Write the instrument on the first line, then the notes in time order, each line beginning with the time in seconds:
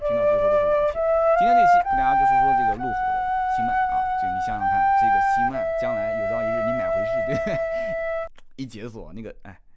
flute
0.00 D5
0.94 E5
1.36 F5
1.83 G5
2.77 F#5
4.59 G5
5.52 E5